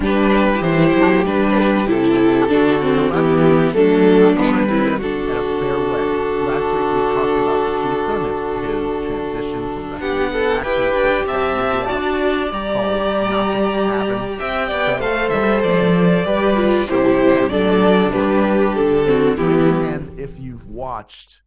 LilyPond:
<<
  \new Staff \with { instrumentName = "violin" } { \time 4/4 \tempo 4 = 96 b'4 c''4 b'4 a'4~ | a'4 g'4 a'4 b'4 | a'1~ | a'1 |
fis''4 g''4 a''2 | ais''2. g''4 | f''8 e''8 d''2 c''4 | d''4 b'4 a'4 g'4 | }
  \new Staff \with { instrumentName = "violin" } { \time 4/4 g'1 | fis'4 e'4 d'4. e'8 | fis'1~ | fis'1 |
g'8 a'8 b'4 e''4 d''4~ | d''2. e''8 d''8 | c''2 b'4 g'4 | a'4 g'4. fis'8 e'4 | }
  \new Staff \with { instrumentName = "viola" } { \time 4/4 d'4 e'4 d'4 e'4 | d'8 c'8 b4 a4 b8 c'8 | d'1~ | d'1~ |
d'4 g'2 fis'4 | g'1 | a'2 g'8 f'8 e'4 | d'2~ d'8 c'8 b4 | }
  \new Staff \with { instrumentName = "cello" } { \time 4/4 g4 e8 fis8 g4 c4 | d4 e4 fis4 g4 | d1~ | d1 |
b4 e'8 d'8 c'4 d'4 | g2. c'8 b8 | a8 g8 f4 g4 c4 | fis4 g4 d4 e4 | }
>>